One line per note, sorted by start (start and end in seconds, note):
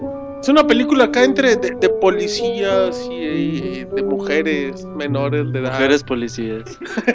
0.00 0.60 C#4
0.60 1.17 D4
1.17 1.47 G3
1.49 1.79 B3
1.79 2.06 A3
2.06 2.36 G#3
2.38 2.68 A#3
2.69 3.28 B3
3.28 3.58 E3
3.60 3.90 F#3
3.90 4.49 G3
4.49 5.08 F#3
5.08 5.68 B2